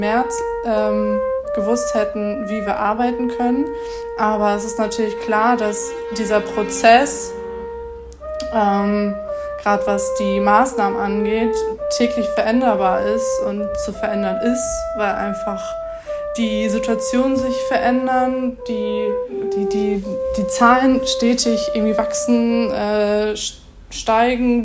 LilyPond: \new Staff \with { instrumentName = "horn" } { \time 4/4 \tempo 4 = 84 ais'4 c''4 d''4 dis''4 | ais'1~ | ais'2.~ ais'8 dis''8~ | dis''4 d''8 c''4. ais'8 a'8~ |
a'8 d''4 c''4. d''8 e''8~ | e''2~ e''8 d''8 c''4~ | c''2 b'4 g'4 | c''2 d''4. c''8 | }